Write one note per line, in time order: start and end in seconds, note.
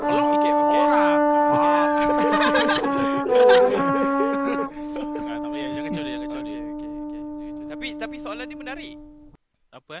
0.00 2.81 D4
2.83 3.26 C#4
3.26 3.73 B3
3.75 4.68 C#4
4.68 9.35 D4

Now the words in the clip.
pelok Okey, itu okey. orang kawan. Okay. tak, payah jangan kacau dia, jangan dia. okay, okay, okay. Jangan kacau. Tapi tapi soalan ni menarik. Apa